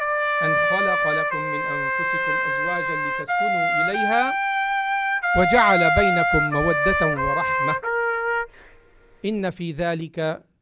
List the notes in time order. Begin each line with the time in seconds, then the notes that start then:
0.00 D5
1.30 C5
3.27 F5
3.93 G5
5.22 F5
6.50 D5
7.16 C5
7.83 A#4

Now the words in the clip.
أن خلق لكم من أنفسكم أزواجا لتسكنوا إليها وجعل بينكم مودة ورحمة إن في ذلك